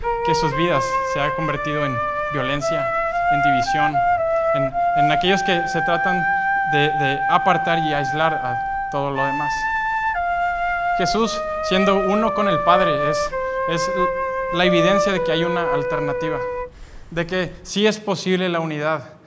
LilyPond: \new Staff \with { instrumentName = "flute" } { \time 4/4 \tempo 4 = 115 ais'4 c''2 d''4~ | d''4 e''4 f''4 g''8 f''8 | e''4 f''4 g''2~ | g''1~ |
g''4. a''2 f''8~ | f''4. dis''2 d''8~ | d''4. c''2~ c''8 | d''4 b'2. | }